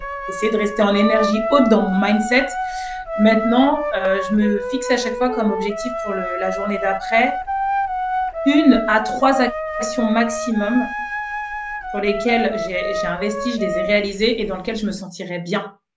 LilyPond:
\new Staff \with { instrumentName = "flute" } { \time 4/4 \tempo 4 = 137 cis''2 d''4 e''4 | fis''2. e''4~ | e''8 d''8 cis''4 b'2 | a'4 e''2. |
fis''4 g''4 fis''4 e''4~ | e''8 fis''8 dis''2. | gis''2. fis''8 e''8 | fis''8 e''8 dis''4 cis''4 dis''4 | }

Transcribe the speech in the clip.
essayer de rester en énergie haute dans mon mindset, maintenant, je me fixe à chaque fois comme objectif pour le, la journée d'après une à trois actions maximum pour lesquels j'ai investi, je les ai réalisés et dans lesquels je me sentirais bien